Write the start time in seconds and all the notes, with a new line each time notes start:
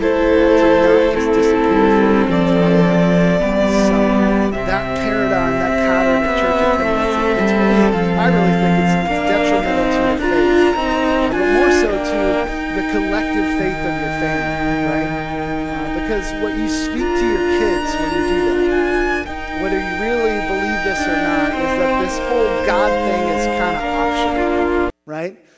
0.00 A3 E4 A4 C5
1.13 C4 E4 A4
1.69 G3
2.28 F3 A4 D5
3.39 G3 B3 G4
4.51 C3 C4 E5
5.67 C4
6.25 B3
6.79 A3 A4
7.39 G3
7.92 F3 F5
9.04 A#3 D4 A#4
9.63 C4 D#4
10.17 D4 F4 A#5
10.75 C4 D#4
11.31 D4 F4 G#5
11.90 A#3 D4 G5
12.47 D#4
13.59 D#3
15.85 D#4
16.97 D4 F4 A#5
17.83 D#4
18.10 F4
18.70 G#5
19.25 D#4 G5
20.96 D4
21.51 C4 C5
22.08 A#3
22.66 G#3 F5
23.78 A#3 D4 A#4
24.36 F4